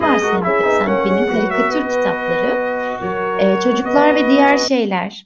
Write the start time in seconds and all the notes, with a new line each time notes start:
0.00 G#3 G#4 B4 D#5
0.22 F#4 A#4
0.42 C#4 E4 G#4 E5
0.63 B3 D#4
0.84 A#3 C#4 C#5 F#5
1.08 G#3
1.28 F#3 F#4 B4
1.50 A#4 E5
1.69 B3 B4 D#5
2.99 F#3 A#4 C#5
3.84 B3 B4 D#5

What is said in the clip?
var Sempe, Sempe'nin karikatür kitapları. E, çocuklar ve diğer şeyler